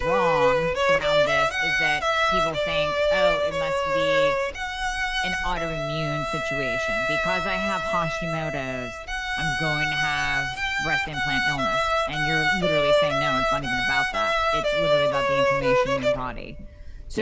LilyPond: \new Staff \with { instrumentName = "violin" } { \time 4/4 \tempo 4 = 119 b'4. cis''8 d''8 e''8 fis''4 | e''4 d''2 cis''4~ | cis''4 fis''2 e''4~ | e''1~ |
e''2 fis''2~ | fis''4 g''4 fis''4 e''4 | fis''4 d''4 e''4 fis''4 | e''4 d''4 cis''4 b'8 cis''16 d''16 | }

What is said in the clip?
wrong around this is that people think, "Oh, it must be an autoimmune situation because I have Hashimoto's, I'm going to have breast implant illness." And you're literally saying, "No, it's not even about that. It's literally about the inflammation in your body." So